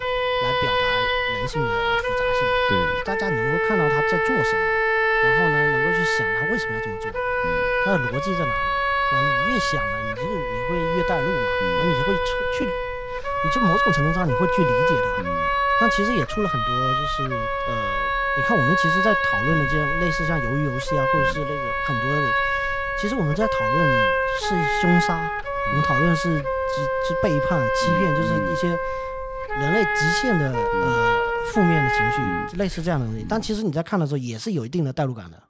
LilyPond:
\new Staff \with { instrumentName = "oboe" } { \time 4/4 \tempo 4 = 59 b'4. ais'8 b'4 a'4~ | a'2. b'4 | cis''2 b'2~ | b'4 cis''4 b'4 cis''4 |
dis''4 cis''2.~ | cis''8 c''8 cis''2 c''4 | gis'4 cis''4 c''2~ | c''4 gis'4 ais'4 gis'4 | }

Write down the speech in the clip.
来表达人性的复杂性，对，大家能够看到他在做什么，然后呢，能够去想他为什么要这么做，嗯，他的逻辑在哪里？那你越想呢，你就你会越带路嘛，那你就会出去，你就某种程度上你会去理解他。嗯。那其实也出了很多，就是呃，你看我们其实，在讨论的这样类似像鱿鱼游戏啊，或者是类似很多的，其实我们在讨论是凶杀，我们讨论是极是背叛、欺骗，就是一些人类极限的呃负面的情绪，类似这样的东西。但其实你在看的时候，也是有一定的代入感的。